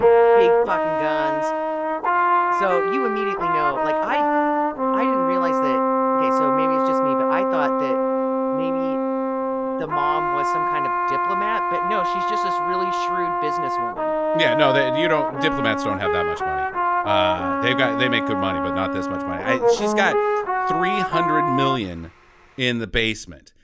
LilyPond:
\new Staff \with { instrumentName = "trombone" } { \time 4/4 \tempo 4 = 88 ais4 dis'2 f'4 | g'4 f'8 dis'8 d'4 c'4~ | c'1~ | c'2~ c'8 f'4.~ |
f'1~ | f'8 dis'2 cis'4 gis'8 | fis'8 f'8 dis'8 cis'2~ cis'8~ | cis'8 c'16 ais16 gis8 gis'8 fis'4 f'4 | }